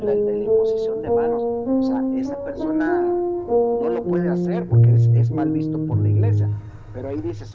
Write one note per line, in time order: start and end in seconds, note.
0.00 0.45 G#3
0.45 1.06 A3
1.06 1.66 A#3
1.66 2.25 C4
2.25 2.55 C#4
2.59 2.85 D#4
2.85 3.46 F4
3.48 4.04 A#3
4.04 4.65 F3
4.71 5.30 A#2
5.30 5.91 D#3
5.91 6.51 G#2